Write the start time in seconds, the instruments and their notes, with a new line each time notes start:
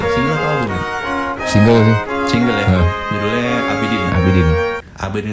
0.00 double bass A#3, trombone A#4, trumpet C#5, violin F5
0.34 trombone G#4, trumpet C5
0.67 double bass D#4, trombone F#4, trumpet A#4, violin F#5
1.02 double bass C#4, trombone F4
1.38 double bass C4, trombone D#4, trumpet D#5, violin G#5
1.71 double bass G#3, trumpet C5, violin F#5
2.05 double bass C#4, trombone F4, trumpet G#4, violin F5
2.39 trombone F#4, trumpet A#4
2.75 double bass G#3, trombone G#4, trumpet C5, violin D#5
3.43 double bass C#4, trumpet C#5, violin F5
4.13 double bass C4, trombone A#4, violin G5
4.47 double bass A#3